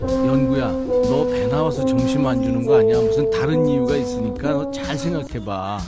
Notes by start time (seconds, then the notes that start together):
0.01 C4
0.87 B3
1.76 C4
2.64 A3
3.51 B3
4.44 C#4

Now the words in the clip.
연구야 너 배 나와서 점심 안 주는 거 아니야? 무슨 다른 이유가 있으니까 너 잘 생각해봐.